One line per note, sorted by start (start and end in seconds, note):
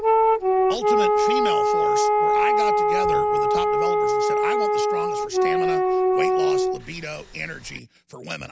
0.00 0.38 A4
0.38 0.75 F#4
0.78 5.28 G#4
5.28 6.78 F#4